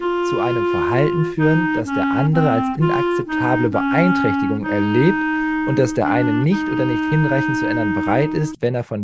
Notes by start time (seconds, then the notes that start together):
0.00 F4
1.37 D#4
1.83 C#4
2.30 C4
2.78 F4
3.25 D#4
3.70 C#4
4.60 D#4
6.00 D4
6.49 D#4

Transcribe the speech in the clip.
zu einem Verhalten führen, das der andere als inakzeptable Beeinträchtigung erlebt und das der eine nicht oder nicht hinreichend zu ändern bereit ist, wenn er von